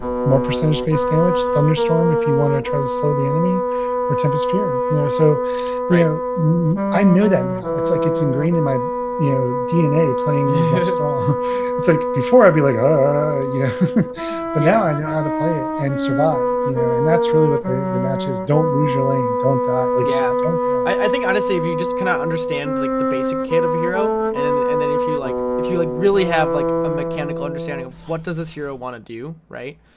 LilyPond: \new Staff \with { instrumentName = "bassoon" } { \time 4/4 \tempo 4 = 69 b,4 b4 ais4 b4~ | b2.~ b8. g16~ | g16 fis8 e4 b2~ b16~ | b1~ |
b16 e'4 dis'4 cis'8 b8 ais8.~ | ais16 fis4 b2~ b8.~ | b2 c'4 b8 a8 | b4 b,4 e2 | }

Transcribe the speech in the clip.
more percentage based damage. Thunderstorm if you want to try to slow the enemy, or Tempest Fury. You know, so you Right. know, I know that now. It's like it's ingrained in my you know DNA playing as much strong. It's like before I'd be like, uh, you know, but now I know how to play it and survive. You know, and that's really what the the match is. Don't lose your lane. Don't die. Like Yeah. don't. I, I think honestly, if you just cannot understand like the basic kit of a hero, and then and then if you like if you like really have like a mechanical understanding of what does this hero want to do, right?